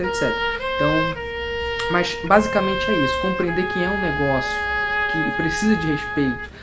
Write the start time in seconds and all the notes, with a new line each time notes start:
0.03 A#4
0.59 C5
1.15 A#4
2.31 C5
3.46 G#4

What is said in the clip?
etc. Então, mas basicamente é isso: compreender que é um negócio que precisa de respeito,